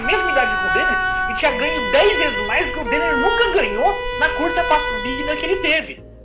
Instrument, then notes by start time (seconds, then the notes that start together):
oboe
0.02 F#4
1.42 B4
2.85 A#4
3.57 B4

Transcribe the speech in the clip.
mesma idade com o Denner e tinha ganho 10 vezes mais do que o Denner nunca ganhou na curta vida que ele teve.